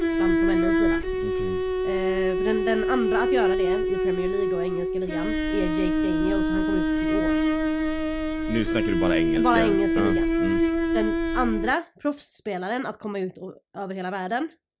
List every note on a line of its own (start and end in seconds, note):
0.00 1.02 E4
1.02 5.08 F#4
5.08 8.63 D#4
8.65 11.70 E4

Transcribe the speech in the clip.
bland på männens sida. Okej. Eh, den, den andra att göra det i Premier League då, engelska ligan, är Jake Daniels han kom ut i år. Nu snackar du bara engelska. Bara engelska Ja. ligan. Mm. Den andra proffsspelaren att komma ut och, över hela världen,